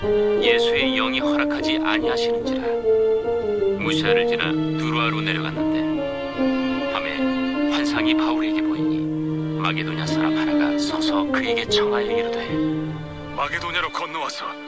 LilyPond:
\new Staff \with { instrumentName = "tuba" } { \time 4/4 \tempo 4 = 149 gis4 ais4 c'4 d'4 | dis'4 ais4 c'8 ais8 a4 | ais8 gis8 g8 dis8 ais4 dis4~ | dis4.~ dis16 dis'4 cis'4 c'16~ |
c'8. cis'4 c'4 d'4 dis'16~ | dis'4.~ dis'16 dis2~ dis16~ | dis4 dis'4 d'4 dis'8 d'8 | c'8 ais8 gis4 ais4 dis4 | }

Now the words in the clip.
예수의 영이 허락하지 아니하시는지라 무시아를 지나 두루아로 내려갔는데 밤에 환상이 바울에게 보이니 마게도냐 사람 하나가 서서 그에게 청하여 이르되 마게도냐로 건너와서